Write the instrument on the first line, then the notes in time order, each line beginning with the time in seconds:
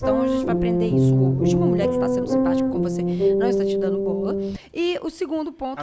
tuba
0.02 C4
0.46 F3
0.90 C3
1.39 F3
1.81 B3
2.29 C4
2.73 F3
3.18 G3